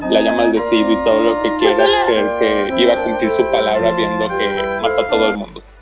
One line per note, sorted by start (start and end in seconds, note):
0.00 0.56 C4
0.00 0.54 D#4
0.00 0.54 D#5
0.00 0.54 G#5
0.55 0.79 A#3
0.55 2.69 F4
0.55 1.61 D5
0.55 1.60 A#5
0.79 1.06 C4
1.09 1.36 D4
1.36 1.63 D#4
1.60 2.14 F4
1.60 2.14 C5
1.60 2.13 A5
2.14 2.68 A#3
2.14 2.67 D5
2.14 3.74 G5
2.67 2.94 C4
2.67 2.94 E4
2.67 4.28 C5
2.94 3.23 A#3
2.94 3.21 D4
3.22 3.48 A3
3.22 3.73 E4
3.48 3.75 G3
3.73 4.29 F3
3.73 4.54 F4
3.73 4.28 A5
4.29 4.80 G3
4.29 4.83 B4
4.29 4.82 G5
4.56 5.08 E4
4.80 5.07 A3
4.80 5.08 C5
4.80 5.35 F5
5.08 5.35 B3
5.08 5.35 D4
5.08 5.35 D5